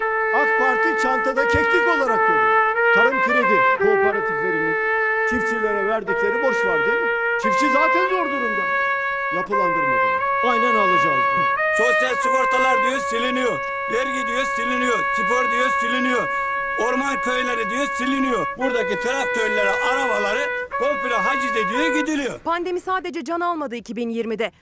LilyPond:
\new Staff \with { instrumentName = "trumpet" } { \time 4/4 \tempo 4 = 87 a'2 ais'4 a'4 | ais'8 c''16 d''16 c''8 g'8 a'2~ | a'8. ais'2 c''4 cis''16~ | cis''4.~ cis''16 c''4 cis''4~ cis''16~ |
cis''8. dis''8. cis''16 c''4 cis''4~ cis''16~ | cis''1~ | cis''2. b'4~ | b'2 cis''4. b'8 | }